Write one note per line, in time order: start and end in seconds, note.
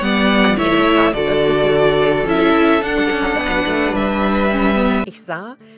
0.00 0.56 G3
0.00 0.57 B3
0.00 0.56 D5
0.00 0.56 F#5
0.56 1.13 A3
0.56 1.13 E4
0.56 1.12 C#5
0.56 1.13 E5
1.13 2.25 D3
1.13 2.26 F#4
1.13 3.39 A4
1.13 2.25 D5
2.25 2.81 C#4
2.25 2.81 E4
2.25 2.82 E5
2.81 4.49 D4
2.81 3.09 D4
2.81 3.95 F#5
3.11 3.36 C#4
3.36 3.64 B3
3.36 5.04 B4
3.66 3.92 A3
3.92 5.04 G3
3.92 5.04 E5
4.51 4.75 C#4
4.75 5.03 B3